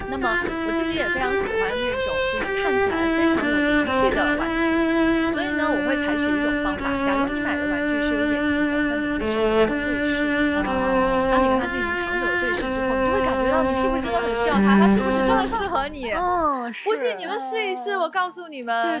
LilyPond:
\new Staff \with { instrumentName = "cello" } { \time 4/4 \tempo 4 = 124 g'8 f'8 e'4 f'8 g'8 a'8 b'8 | c''4 g'4 e'4 d'4 | c'8 d'8 e'2 d'4~ | d'2 cis'4 d'4~ |
d'2. a4 | d'2 c'2 | f'2 c'2~ | c'4 ais4 g4 c'4 | }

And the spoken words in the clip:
那么我自己也非常喜欢那种就是看起来非常有灵气的玩具。所以呢，我会采取一种方法。假如你买的玩具是有眼睛的，那你可以选择跟它对视啊。当你跟它进行长久的对视之后，你就会感觉到你是不是真的很需要它，它是不是真的适合你。嗯，不信你们试一试，我告诉你们。